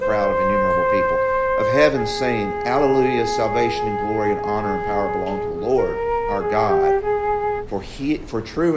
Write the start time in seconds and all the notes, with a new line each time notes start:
0.00 C5
1.94 G#4
5.76 A#4
6.39 G#4
6.68 G4
7.02 G#4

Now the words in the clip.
crowd of innumerable people of heaven saying, Hallelujah, salvation and glory and honor and power belong to the Lord our God. For, he, for true